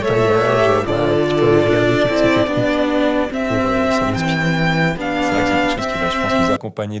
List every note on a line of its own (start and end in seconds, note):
0.00 0.82 A3
0.00 0.43 A4
0.00 0.83 C#5
0.00 0.86 E5
0.46 0.84 G4
0.84 1.67 D3
0.84 2.08 F4
0.84 2.48 A4
0.84 3.32 D5
1.67 2.08 D4
2.08 2.47 C4
2.08 2.47 E4
2.47 3.29 B3
2.47 3.28 D4
2.47 6.56 G4
3.28 4.92 C4
3.28 4.14 C4
3.28 4.14 E5
4.14 4.96 E3
4.14 4.96 G5
4.96 5.77 B3
4.96 5.77 D4
4.96 5.78 F5
5.77 6.56 C4
5.77 6.56 E5